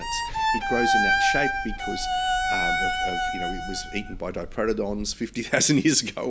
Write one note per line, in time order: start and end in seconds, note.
0.00 0.29 A#5
0.33 0.60 A5
0.60 1.78 G5
1.78 4.13 F#5